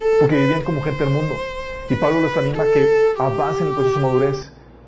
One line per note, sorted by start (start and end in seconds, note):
0.00 0.31 A4
0.31 0.62 B4
0.63 1.88 C5
1.88 2.51 B4
2.54 3.16 A4
3.16 4.42 G4